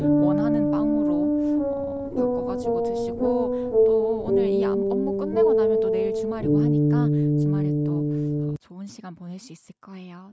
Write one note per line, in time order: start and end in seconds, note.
0.00 1.57 D4
1.57 2.10 C#4
2.15 2.63 B3
2.63 3.17 A#3
3.19 3.71 B3
3.71 4.24 A3
4.26 5.32 G3
5.32 6.39 A3
6.42 8.56 D3